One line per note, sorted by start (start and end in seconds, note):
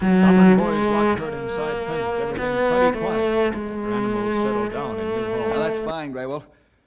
0.01 0.58 F#3
0.58 1.17 G#3
1.18 2.35 A#3
2.37 2.94 B3
2.94 3.52 A3
3.53 4.71 G#3
4.71 5.88 A3